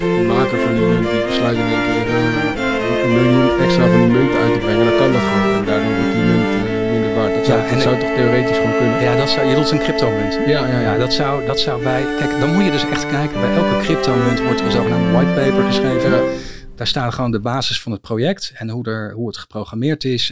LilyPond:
<<
  \new Staff \with { instrumentName = "violin" } { \time 4/4 \tempo 4 = 117 c''2 d''8 dis''8 f''4 | g''4 f''8 dis''8 d''4 c''4 | ais'4 d''4 e''4 f''4~ | f''4 e''2.~ |
e''1~ | e''2. fis''4~ | fis''2 d''4 e''4~ | e''4 d''2 c''4 | }
  \new Staff \with { instrumentName = "violin" } { \time 4/4 a'8 g'8 f'2 ais'4~ | ais'4 c''4. ais'4 a'8 | f'4 ais'2 a'4~ | a'1~ |
a'1~ | a'1~ | a'2 b'4 g'4 | a'2 g'2 | }
  \new Staff \with { instrumentName = "viola" } { \time 4/4 f'4 c'8 a8 ais8 c'8 d'4 | dis'8 d'8 c'8 f'2~ f'8 | d'4 f'4 g'4 cis'4 | d'4 cis'2.~ |
cis'1~ | cis'2. d'4~ | d'2. c'4~ | c'2 b4 e'4 | }
  \new Staff \with { instrumentName = "cello" } { \time 4/4 f8 g8 a8 f8 ais4 ais,4 | dis4 a4 ais4 f4 | ais,4 ais8 a8 g4 a8 g8 | f8 g8 a2.~ |
a1~ | a2. d'4~ | d'4 d4 g4 c'8 b8 | a8 g8 f4 g4 c4 | }
>>